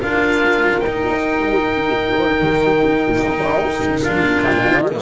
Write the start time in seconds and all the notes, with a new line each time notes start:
0.00 D4 F4 A#4 F5
0.79 D#4 G5
0.86 D#4
2.41 D#3
3.21 D#4
4.02 D4 F4 F5
4.43 G5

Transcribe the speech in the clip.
Não, não é questão de ser melhor. Pelo amor de Deus, melhor é um conceito pessoal. Não, sim, sim. e melhor um não.